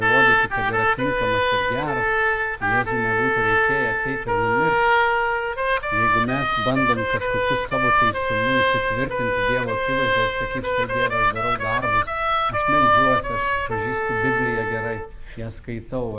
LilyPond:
\new Staff \with { instrumentName = "oboe" } { \time 4/4 \tempo 4 = 127 a'4 g'8 a'8 b'2 | a'4. g'8 a'2~ | a'4 ais'2~ ais'8. c''16~ | c''16 d''4 dis''4 d''8 c''8 b'8.~ |
b'16 d''4 c''2 b'8.~ | b'8 c''2 b'8 c''8 d''8 | e''8 cis''8 d''8 e''4 d''4. | cis''4 a'2. | }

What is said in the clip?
įrodyti, kad yra tinkamas ir geras, Jėzų nebūtų reikėję ateiti ir numirti. Jeigu mes bandom kažkokiu savo teisumu įsitvirtinti Dievo akivaizdą ir sakyti, štai Dieve, aš darau darbus, aš melžiuosi, aš pažįstu Bibliją gerai, ją skaitau,